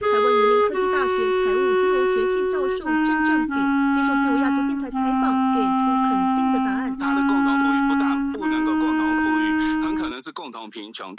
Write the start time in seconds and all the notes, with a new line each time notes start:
0.01 G#4
0.71 F#4
2.81 D#4
3.46 C#4
4.92 C4
6.98 C#4
8.38 D#4